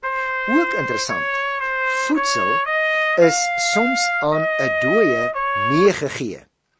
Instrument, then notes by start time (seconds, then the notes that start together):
trumpet
0.02 C5
1.08 C#5
1.60 C5
2.15 C#5
2.65 D#5
3.21 F5
4.31 D#5
5.34 C#5